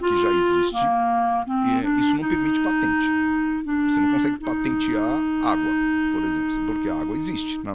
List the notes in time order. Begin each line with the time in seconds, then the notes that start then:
0.00 F4
0.72 A#3
1.45 C4
1.82 D4
2.19 D#4
3.64 D4
4.40 D#4